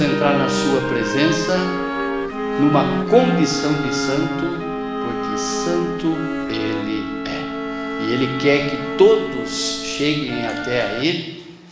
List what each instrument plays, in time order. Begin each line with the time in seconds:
0.00 cello G3, clarinet D#4 A#4, oboe D#5
0.76 cello G#3, oboe C5
1.14 clarinet G#4
1.51 cello A#3, clarinet C#4, oboe C#5
1.94 clarinet G4
2.28 cello G#3, clarinet C4 G#4, oboe D#5
2.68 cello F#3
3.05 cello F3, clarinet C#4, oboe F5
3.46 cello D#3
3.82 cello C#3
4.57 cello G#3, clarinet C4, oboe D#5
6.10 cello C#4, clarinet C#4, oboe E5
6.50 cello B3
6.86 cello A3, clarinet A4
10.27 clarinet D4, cello D4, oboe F5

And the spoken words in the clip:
entrar na Sua presença numa condição de santo, porque santo Ele é, e Ele quer que todos cheguem até a Ele